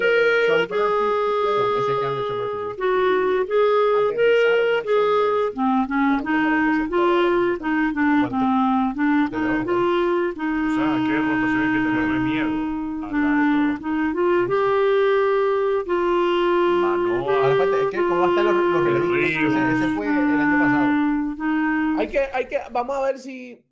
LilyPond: \new Staff \with { instrumentName = "clarinet" } { \time 4/4 \tempo 4 = 87 ais'4 gis'2. | fis'4 gis'4 ais'4 gis'4 | c'8 cis'8 dis'4 f'4 dis'8 d'8 | c'4 d'8 dis'8 f'4 dis'4~ |
dis'2. d'4 | dis'8 f'8 g'2 f'4~ | f'4 g'4 f'2 | dis'4 d'2 dis'4 | }